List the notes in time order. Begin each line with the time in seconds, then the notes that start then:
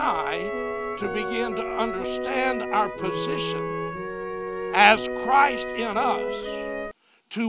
0.00 C#4 G#4 C#5 E5
0.51 B3
0.99 A#3 F#4 F#5
1.50 E5
1.97 B3 B4 D#5
2.94 E3 G#4 C#5
3.93 F#3 F#4 A#4
4.93 B3 B4 D#5
5.90 G#3 B3 E5
6.41 C#4 D#5